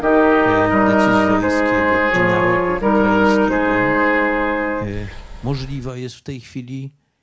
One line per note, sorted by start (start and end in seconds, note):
0.00 0.70 D#3
0.00 2.11 D#4
0.00 0.69 G4
0.00 1.41 D#5
0.69 1.40 G3
0.69 1.39 A#4
1.40 2.10 G#3
1.40 2.80 G#4
1.40 2.10 C5
2.10 2.80 F3
2.10 2.80 F4
2.10 2.80 C#5
2.80 3.49 G3
2.80 4.89 D#4
2.80 3.50 A#4
2.80 3.49 A#4
3.49 4.88 G#3
3.49 4.90 G#4
3.49 4.89 C5